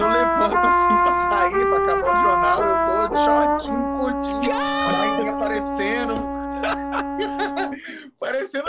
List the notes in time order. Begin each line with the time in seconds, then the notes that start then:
0.00 E4
0.53 F4
1.52 G4
2.06 F4
2.59 E4
3.12 D4
3.63 C#4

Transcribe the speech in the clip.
eu levanto, assim, pra sair, pra acabar o jornal, eu tô de shortinho, curtinho. Aí, aparecendo. Parecendo